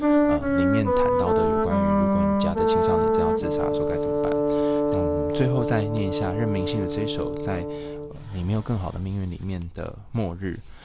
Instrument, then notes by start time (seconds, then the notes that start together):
bassoon
0.00 D4
0.39 C#4
0.84 B3
1.24 A3
1.68 G3
2.53 A3
3.39 D3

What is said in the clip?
呃，里面谈到的有关于如果你家的青少年正要自杀的时候该怎么办。那我们最后再念一下任明信的这首在呃《你没有更好的命运》里面的末日。